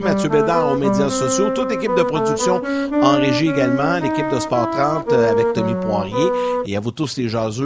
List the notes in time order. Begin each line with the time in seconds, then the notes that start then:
0.01 G3
0.28 A3
0.50 B3
0.82 G3
1.07 C4
1.85 B3
2.13 A3
2.37 B3
2.61 C#4
2.90 D4
3.44 C#4
3.99 D#4
4.51 E4
5.05 A#3
5.54 F#3
6.11 B3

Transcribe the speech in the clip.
Mathieu Bédard aux médias sociaux. Toute équipe de production en régie également. L'équipe de Sport 30 avec Tommy Poirier. Et à vous tous les gens